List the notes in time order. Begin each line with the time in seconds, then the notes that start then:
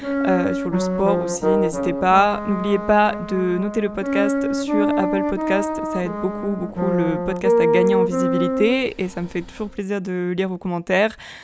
0.00 C#4
0.71 F#3
1.03 F3
1.40 D#3
1.70 C#3
2.10 G#3
3.99 C#4
4.66 D4
5.34 D#4
6.03 G#3
6.75 F3
7.42 A#3
8.09 C4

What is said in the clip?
euh, sur le sport aussi, n'hésitez pas. N'oubliez pas de noter le podcast sur Apple Podcast, ça aide beaucoup, beaucoup le podcast à gagner en visibilité et ça me fait toujours plaisir de lire vos commentaires.